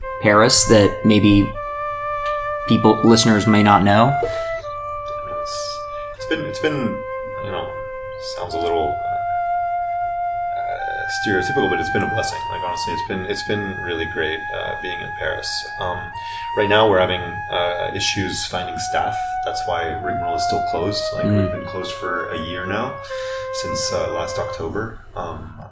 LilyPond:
\new Staff \with { instrumentName = "flute" } { \time 4/4 \tempo 4 = 78 c''2 d''2 | e''4 f''8 e''8 d''2 | c''2. f''4~ | f''2 g''2 |
ais''4 gis''2.~ | gis''4 ais''4 gis''2 | fis''2 f''4 dis''4 | cis''2 c''2 | }